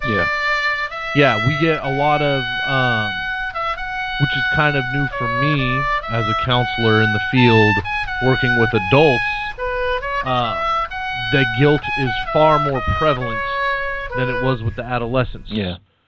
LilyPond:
\new Staff \with { instrumentName = "oboe" } { \time 4/4 \tempo 4 = 132 d''2 e''2 | fis''2.~ fis''8. e''16~ | e''16 fis''2. cis''8.~ | cis''16 d''4 e''4 fis''4.~ fis''16~ |
fis''16 a''4 gis''8 fis''4. gis''8.~ | gis''4 b'4 cis''8 dis''8 e''4 | fis''2 gis''8 fis''8 e''4 | dis''4 cis''2 b'4 | }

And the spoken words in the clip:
Yeah. yeah, we get a lot of, um, which is kind of new for me as a counselor in the field working with adults. Um, that guilt is far more prevalent than it was with the adolescents. Yeah.